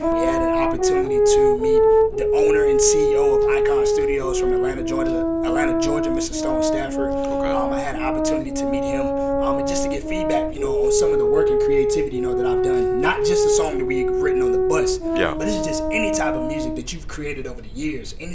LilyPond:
\new Staff \with { instrumentName = "horn" } { \time 4/4 \tempo 4 = 114 e'4. fis'8 gis'4 a'4 | gis'1 | fis'4 e'2. | dis'4 cis'2 dis'4 |
cis'2. dis'4 | gis'2. fis'4~ | fis'4 gis'4 fis'2~ | fis'8 e'8 dis'2. | }